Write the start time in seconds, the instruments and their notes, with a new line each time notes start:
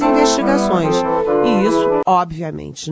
0.00 bassoon A3, saxophone C4, horn E4, flute A4
0.39 bassoon G3, saxophone B3, flute E4
0.81 bassoon F3, saxophone C4, horn A4, flute A4
1.02 bassoon E3
1.24 bassoon D3, saxophone F4, flute B4
1.62 bassoon E3, saxophone E4, horn G#4
1.87 saxophone D4